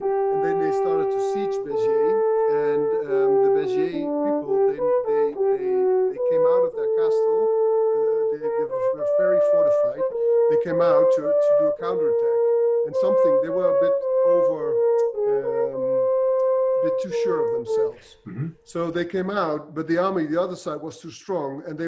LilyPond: \new Staff \with { instrumentName = "horn" } { \time 4/4 \tempo 4 = 107 g'2. a'4~ | a'4. g'4 fis'8 d'4 | g'8 b'8 a'8 g'8 fis'4 b'4 | a'2. ais'8 c''8 |
d''4.~ d''16 c''16 ais'4 c''4 | d''4 ais'2 c''4 | cis''4 c''4 ais'4 gis'8 ais'8 | c''2~ c''8 ais'4 a'8 | }